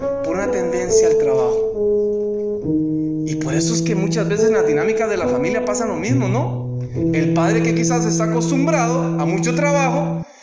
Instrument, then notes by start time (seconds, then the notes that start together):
tuba
0.00 C#4
0.43 B3
0.88 A3
1.73 G#3
2.64 D#3
3.49 E3
4.35 A3
5.21 B3
6.08 B2
6.96 E3